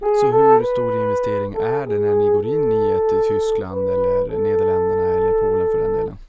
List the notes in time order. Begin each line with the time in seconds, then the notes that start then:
0.01 G#4
0.32 A4
0.59 B4
1.54 A4
1.85 G#4
2.43 A4
3.70 B4
4.28 A4